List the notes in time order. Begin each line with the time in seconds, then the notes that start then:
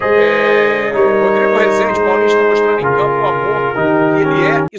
0.00 G#3 G#4 C5 D#5
0.93 G3 D#4 A#4 C#5
1.87 G#3 G#4 C5
2.80 C#3 F4 A#4
3.74 D#3 D#4 G4
4.23 C#4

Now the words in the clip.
É, Rodrigo Rezende, Paulinho está mostrando em campo o amor que ele é e